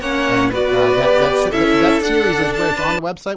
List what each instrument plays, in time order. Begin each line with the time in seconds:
0.00 cello A#3, viola C#4, violin C#5 F#5
0.50 cello B3, viola F#4, violin B4 D5
1.03 viola G4
1.49 cello C#4, viola E4, violin A4 E5
2.00 cello D4, viola D4, violin F#5
2.53 violin A5
2.75 violin B4